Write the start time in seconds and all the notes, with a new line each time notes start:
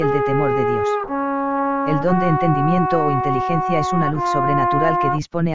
0.00 G#4
1.07 C#4
2.06 F#4
4.14 F4